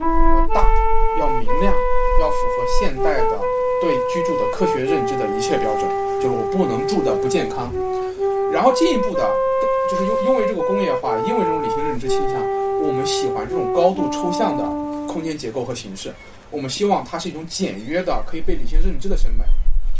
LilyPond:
\new Staff \with { instrumentName = "saxophone" } { \time 4/4 \tempo 4 = 125 e'4 a'2 b'4~ | b'2 g'8 a'8 b'4~ | b'4. a'8 g'2~ | g'1 |
fis'4 g'4 b'4 c''4~ | c''2 b'4 a'4~ | a'4 g'2. | fis'4 d'2. | }